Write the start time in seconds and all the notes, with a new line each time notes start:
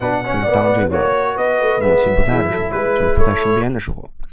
0.00 B2 D4 B4 F#5
0.24 C#4 C#5
0.42 B3 D5
0.88 A#3 F#4 C#5
1.35 B3 B4 D#5
1.60 A3
1.79 G#3 B3 E5
2.04 F#3
2.28 E3 E4 G#4
2.48 F#3 A4
2.71 G#3 B4
3.17 A3 A4 C#5